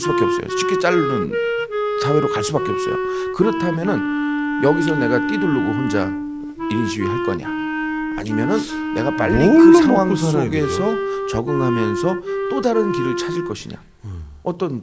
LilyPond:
\new Staff \with { instrumentName = "clarinet" } { \time 4/4 \tempo 4 = 142 f'4 fis'4 gis'4 ais'4 | gis'2 fis'2 | e'4 d'2.~ | d'2.~ d'8 e'8~ |
e'8 f'4 dis'2 d'8~ | d'8 dis'2.~ dis'8~ | dis'4 g'2 f'4~ | f'4 g'4 f'2 | }